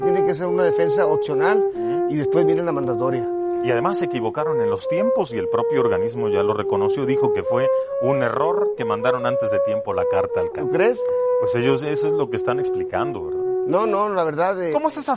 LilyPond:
\new Staff \with { instrumentName = "horn" } { \time 4/4 \tempo 4 = 137 g'4 gis'2 g'4 | f'4 g'4 f'2~ | f'2 ais'4 c''4 | ais'2 gis'4 g'4 |
gis'4 c''4 cis''4 gis'4 | ais'8 b'8 cis''4. b'4 ais'8 | fis'4 b'4. ais'8 gis'4 | fis'4. f'8 fis'4. f'8 | }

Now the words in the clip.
tiene que hacer una defensa opcional y después viene la mandatoria. Y además se equivocaron en los tiempos y el propio organismo ya lo reconoció, dijo que fue un error que mandaron antes de tiempo la carta al ¿Tú campo. crees? Pues ellos eso es lo que están explicando, ¿verdad? No, no, la verdad. eh, ¿Cómo es esa